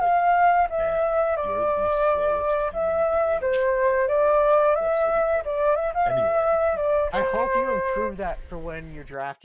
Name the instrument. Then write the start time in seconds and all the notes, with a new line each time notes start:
flute
0.00 F5
0.69 E5
1.36 D5
2.73 E5
3.41 C5
4.08 D5
4.75 E5
5.45 D5
5.75 E5
5.94 F5
6.09 E5
6.77 D5
7.13 C5